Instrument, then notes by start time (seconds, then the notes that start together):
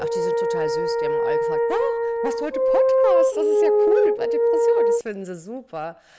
horn
0.00 A#4
2.51 C5
3.32 G#4
4.17 A#4